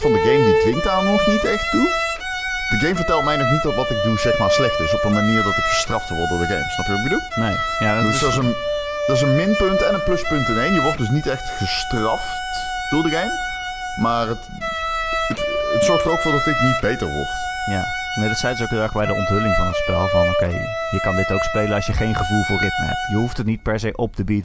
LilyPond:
\new Staff \with { instrumentName = "violin" } { \time 4/4 \tempo 4 = 82 a'4 d''4 e''4 fis''4 | e''4 d''2 e''4 | fis''2 e''4. d''8~ | d''2 e''4 fis''4~ |
fis''1 | e''4 d''4 e''4 fis''4~ | fis''2 e''4 d''4 | e''2 fis''2 | }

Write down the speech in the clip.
van de game die dwingt daar nog niet echt toe. De game vertelt mij nog niet dat wat ik doe, zeg maar, slecht is. Op een manier dat ik gestraft word door de game. Snap je wat ik bedoel? Nee. Ja, dat Dus is, dat is, een, dat is een minpunt en een pluspunt in één. Je wordt dus niet echt gestraft door de game. Maar het, het, het zorgt er ook voor dat ik niet beter word. Ja, nee, dat zei ze ook heel erg bij de onthulling van het spel. Van oké, je kan dit ook spelen als je geen gevoel voor ritme hebt. Je hoeft het niet per se op de beat